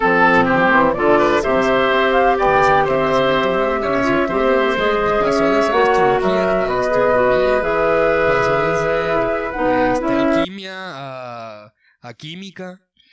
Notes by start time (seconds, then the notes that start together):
0.00 F3 C4 A4
0.44 G4 C5
0.71 E3
0.93 D3 F4 A4 D5
1.18 B4
1.41 C3 G4 C5 E5
1.91 C4
2.12 F5
2.37 B3 D5 G5
2.84 C4 C5 E5
3.82 C#4 C#5
4.03 F4
4.28 C4 G4 C5
4.77 G#3 G#4 D#5
5.19 C#4 E5
5.26 C#5
5.71 A#3 F#4 F#5
6.20 F#3 A#4 E5
6.67 B3 B4 D#5
6.90 G#4
7.14 F#4
7.60 E3 G#4 E5
9.05 E4
9.51 B3 D#4 F#5
9.98 C#4 E4 E5